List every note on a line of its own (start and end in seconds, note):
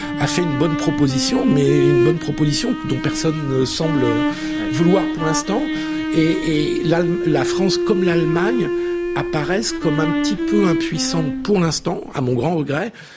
0.00 1.08 D4
1.08 1.63 C4
1.65 2.14 F4
2.14 3.78 D#4
3.82 4.35 D4
4.35 5.17 D#4
5.17 5.43 D4
5.43 6.53 D#4
6.55 9.68 F4
9.68 9.81 E4
9.81 10.36 D4
10.37 10.92 E4
10.93 11.47 C4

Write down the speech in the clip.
a fait une bonne proposition, mais une bonne proposition dont personne ne semble vouloir pour l'instant. Et, et la France, comme l'Allemagne, apparaissent comme un petit peu impuissantes pour l'instant, à mon grand regret,